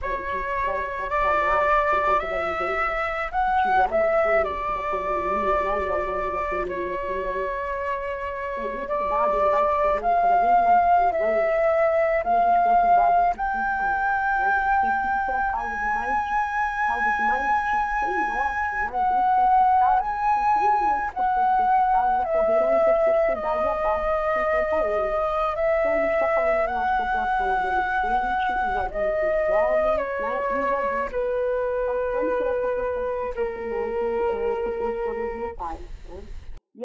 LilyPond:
\new Staff \with { instrumentName = "flute" } { \time 4/4 \tempo 4 = 54 cis''4 d''4 e''4 fis''8 e''8 | d''2 cis''2 | d''4 f''4 e''4 f''4 | g''2 gis''2~ |
gis''4 fis''4 gis''4 fis''4 | e''4 dis''2 e''4 | fis''2 dis''4 cis''4 | b'2 ais'2 | }